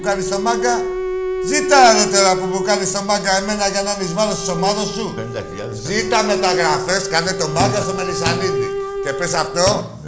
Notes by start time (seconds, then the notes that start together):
0.00 F#4
2.96 G4
5.90 F#4
6.86 G4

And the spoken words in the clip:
κάνει στο μάγκα. Ζήτα ρε τώρα που μου κάνει στο μάγκα εμένα για να είναι εις βάρος της ομάδας σου. 50.000. Ζήτα μεταγραφέ, κάνε το μάγκα στο Μελισανίδη. Και πες αυτό,